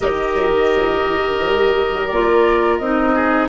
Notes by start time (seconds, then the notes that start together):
0.00 D#3 G4 A#4 D#5
2.07 A#3 F4 D5
2.77 C4 D#4 D#5
3.14 G#4